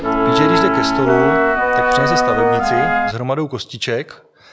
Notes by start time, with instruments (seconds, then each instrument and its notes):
0.00 bassoon A2, clarinet C#4, oboe E4, flute A4
1.03 bassoon A#3, oboe F#4, flute E5
1.54 clarinet B3, bassoon B3, flute D#5
2.35 bassoon A#3
2.59 bassoon G#3, oboe G#4, flute F5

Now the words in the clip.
PJ, když jde ke stolu, tak přinese stavebnici s hromadou kostiček